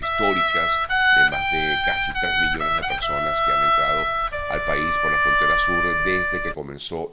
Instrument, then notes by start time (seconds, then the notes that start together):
oboe
0.01 E5
0.89 F#5
1.31 G5
2.14 F#5
2.59 E5
2.81 F#5
2.89 G5
3.01 E5
4.31 D5